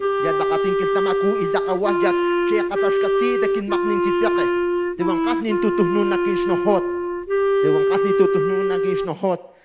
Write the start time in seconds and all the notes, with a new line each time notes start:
0.00 G4
1.83 F4
2.71 G4
3.67 F4
4.96 E4
5.48 F4
7.26 G4